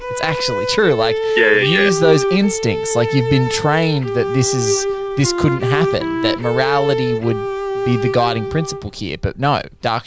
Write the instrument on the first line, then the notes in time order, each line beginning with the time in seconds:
violin
0.00 B4
0.80 A4
1.60 G4
2.41 A4
4.03 G4
5.23 F4
5.60 G4
5.99 E4
6.42 A4
7.23 G4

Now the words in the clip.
It's actually true. Like, Yeah, yeah, yeah. use those instincts. Like, you've been trained that this is this couldn't happen. That morality would be the guiding principle here. But no, dark